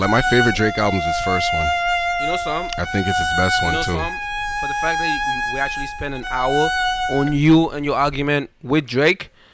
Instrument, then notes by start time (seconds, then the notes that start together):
violin
0.00 F#5
0.58 F5
2.83 F#5
3.98 G#5
6.22 F#5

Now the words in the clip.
Like my favorite Drake album is his first one. You know some? I think it's his best You one know too. some? For the fact that you, we actually spent an hour on you and your argument with Drake,